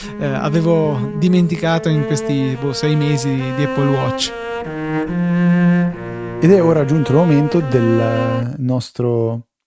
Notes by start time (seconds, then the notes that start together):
0.02 G#3
1.69 A3
2.54 A#3
3.38 C4
4.23 A#3
4.65 D#3
5.07 F3
5.92 A#2
6.76 A#3
7.59 C4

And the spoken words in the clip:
eh, avevo dimenticato in questi boh, sei mesi di Apple Watch. Ed è ora giunto il momento del nostro,